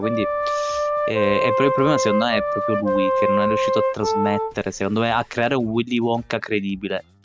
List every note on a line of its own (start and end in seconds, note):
0.00 1.12 D5
1.12 2.26 C5
2.27 2.83 D5
2.83 3.96 C5
3.98 4.54 A4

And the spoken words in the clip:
Quindi eh, è proprio il problema secondo me è proprio lui che non è riuscito a trasmettere, secondo me, a creare un Willy Wonka credibile,